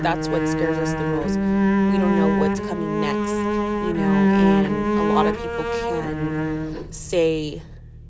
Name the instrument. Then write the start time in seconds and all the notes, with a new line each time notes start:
cello
0.00 D#3
1.24 G3
2.57 G#3
3.95 G3
4.67 G#3
5.34 A#3
6.05 D#3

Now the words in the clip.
that's what scares us the most we don't know what's coming next, you know, and a lot of people can say,